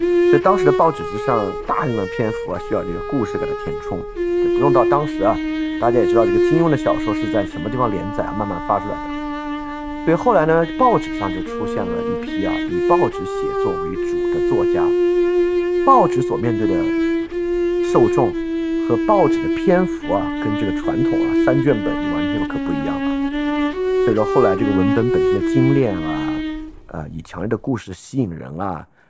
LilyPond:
\new Staff \with { instrumentName = "viola" } { \time 4/4 \tempo 4 = 72 f'8 fis'8 gis'4 ais'4 gis'4~ | gis'4 f'4 dis'4 f'4 | dis'4 d'2.~ | d'8. dis'4 ais4 dis'8 f'8 g'16~ |
g'8. f'2. e'16~ | e'8. f'4~ f'16 e'2 | d'4 e'4 d'4 cis'4 | d'8 fis'8 g'8 cis'8 fis'8 e'8 dis'4 | }